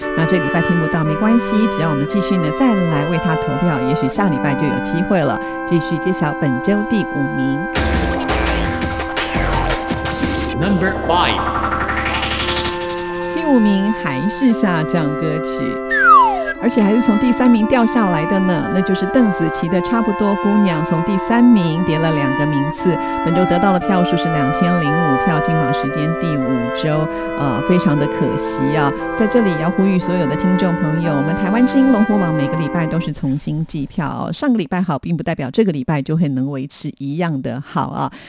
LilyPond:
<<
  \new Staff \with { instrumentName = "flute" } { \time 4/4 \tempo 4 = 58 d''2 e''4 f''4 | g''1~ | g''1 | a''2 e''2 |
a''2 g''4 a''4~ | a''4 ais''4 a''8 g''8 f''4 | g''8 f''8 e''4. d''8 c''4~ | c''2 b'4 c''4 | }
  \new Staff \with { instrumentName = "oboe" } { \time 4/4 a'4 b'4 c''2 | b'4 c''2.~ | c''1~ | c''1 |
e''4 d''4. c''4.~ | c''4 d''4 e''4 d''4~ | d''4. c''8 b'4. a'8 | g'4 a'4 g'2 | }
  \new Staff \with { instrumentName = "clarinet" } { \time 4/4 fis'4 g'2 a'4 | d'4 e'2.~ | e'1 | f'2 g'2 |
e'4 f'4 g'4 f'4~ | f'2 e'4 a'4 | g'4. a'8 e'2~ | e'4 d'2 dis'4 | }
  \new Staff \with { instrumentName = "bassoon" } { \time 4/4 d'4 g4 c'8. b16 a4 | g4 c'2.~ | c'1 | f2 c'2 |
cis'4 d'4 e'4 f'4 | e'4 d'4 cis'4 d'8 c'8 | b4 c'4 gis4 a4 | e4 fis4 g4 c4 | }
>>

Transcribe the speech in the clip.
那这礼拜听不到没关系，只要我们继续呢再来为他投票，也许下礼拜就有机会了。继续揭晓本周第五名。Number five，第五名还是下降歌曲，而且还是从第三名掉下来的呢，那就是邓紫棋的《差不多姑娘》，从第三名跌了两个名次。本周得到的票数是两千零五票，进榜时间第五周，呃，非常的可惜啊。在这里要呼吁所有的听众朋友，我们台湾之音龙虎榜每个礼拜都是重新计票、上个礼拜好，并不代表这个礼拜就会能维持一样的好啊。